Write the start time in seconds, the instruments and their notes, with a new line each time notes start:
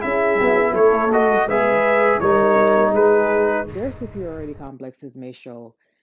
0.00 tuba C#4, trombone E4, horn G#4, trumpet E5
0.41 tuba B3
0.72 tuba A3, horn A4, trumpet C#5
1.12 trombone F#4, trumpet D#5
1.46 tuba G#3, trombone G#4, horn B4, trumpet E5
2.19 tuba G3, trombone D#4, horn A#4, trumpet C#5
2.91 tuba G#3, horn G#4, trumpet B4